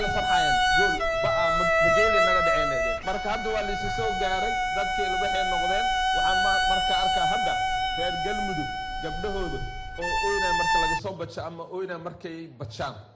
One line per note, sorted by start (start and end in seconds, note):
0.00 0.99 F#5
0.99 2.99 E5
3.02 10.01 F#5
10.01 11.00 A5